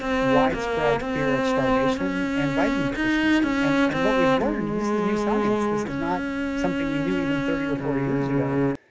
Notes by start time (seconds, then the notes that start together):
0.00 C4
0.53 A#3
1.00 C4
1.97 C#4
2.95 D#4
3.43 C#4
3.92 C4
4.41 G#3
5.87 C#4
7.79 C#3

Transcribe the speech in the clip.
widespread fear of starvation and vitamin deficiency. And, and what we've learned, and this is new science, this is not something we knew even 30 or 40 years ago.